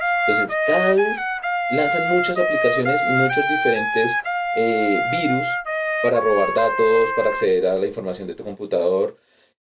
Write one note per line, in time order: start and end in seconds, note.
0.00 0.47 F5
0.48 0.95 D#5
0.97 1.17 G#5
1.17 1.40 F#5
1.42 2.35 F5
2.35 2.82 D#5
2.84 3.29 F5
3.29 3.75 G5
3.75 4.21 G#5
4.24 5.65 F5
5.65 6.12 D#5
6.13 6.57 C#5
6.57 7.51 C5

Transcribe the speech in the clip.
Entonces, cada vez lanzan muchas aplicaciones y muchos diferentes eh, virus para robar datos, para acceder a la información de tu computador.